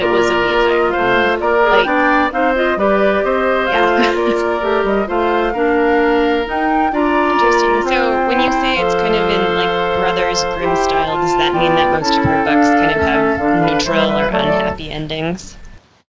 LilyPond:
<<
  \new Staff \with { instrumentName = "flute" } { \time 4/4 \tempo 4 = 130 d''4. dis''8 f''4 d''4 | g''4 f''8 dis''8 d''4 dis''4 | f''4 d''4. dis''8 f''4~ | f''2 g''4 ais''4~ |
ais''4 g''2 f''4~ | f''2. g''4 | a''4 g''4 a''8 g''8 f''4 | e''4 f''4 e''4 d''4 | }
  \new Staff \with { instrumentName = "oboe" } { \time 4/4 ais'2 c''4 ais'4 | d''4 c''4 b'4 c''4~ | c''4 ais'2 c''4 | ais'2. d''4~ |
d''4 c''2.~ | c''1~ | c''4 d''4 a'2~ | a'4. b'8 c''8 b'8 a'4 | }
  \new Staff \with { instrumentName = "clarinet" } { \time 4/4 f'2.~ f'8 gis'8 | d'4 dis'8 f'8 g'2 | f'2 g'4 f'4 | d'2 dis'4 f'4~ |
f'2 e'4 a'4~ | a'2. g'4 | f'2 e'4 d'4 | cis'4 d'4 g4 a4 | }
  \new Staff \with { instrumentName = "bassoon" } { \time 4/4 ais,4 ais4 a4 ais4 | b4 c'4 g4 c'4 | a4 ais4 a8 g8 a4 | ais2 dis'4 d'4 |
ais4 c'2 f4~ | f2. e'4 | f'4 b4 cis'4 d'4 | a4 d4 e4 fis4 | }
>>